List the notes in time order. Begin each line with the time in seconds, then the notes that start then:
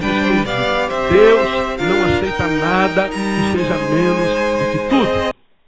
0.00 G3 D4 B4 G5
0.21 C5
0.35 B4
0.44 B3 G4 D5 F5
0.87 C4 C5 E5
1.77 D4 F4 A#4 F5
2.24 D#4 G5
3.10 G3 A#5
3.54 G#3 C5 G#5
4.89 C4 G#4 D#5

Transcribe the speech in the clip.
fosse mendigo. Deus não aceita nada que seja menos do que tudo.